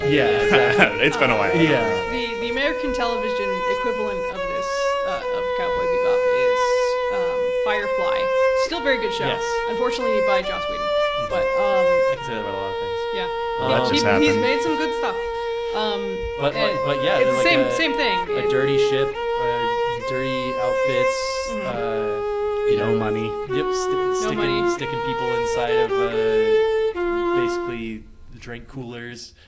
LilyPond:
\new Staff \with { instrumentName = "violin" } { \time 4/4 \tempo 4 = 69 gis'4 ais'2 b'4~ | b'4 cis''4 b'2~ | b'4 c''4 ais'4. c''8 | d''4 c''4 ais'2~ |
ais'2. c''4~ | c''8 ais'8 gis'4 ais'4 c''4~ | c''4 gis'2 fis'4 | f'8 ais'4 a'16 g'16 a'4 f'4 | }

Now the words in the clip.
I Yeah, know. exactly. it's been a while. I Yeah. that. The the American television equivalent of this uh, of Cowboy Bebop is um, Firefly. Still very good show. Yes. Unfortunately, by Joss Whedon, but um, I can say that about a lot of things. yeah, Oh, He- that he- he's made some good stuff. Um, But, like- but yeah, it's the like same a- same thing. A It- dirty ship, uh, dirty outfits. Mhm. Uh, you No know, money. Yep, st- sticking money. sticking people inside of uh, basically drink coolers.